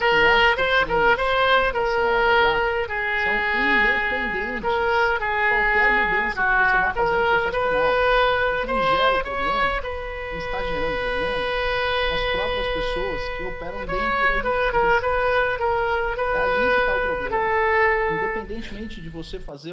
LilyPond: \new Staff \with { instrumentName = "oboe" } { \time 4/4 \tempo 4 = 104 ais'4 c''8 ais'8 c''4 ais'4~ | ais'4 gis'2. | ais'4 gis'2 fis'4 | ais'4 b'2 c''4 |
cis''4 b'2.~ | b'1 | cis''4 b'8 ais'8 b'4 ais'4 | b'2 a'2 | }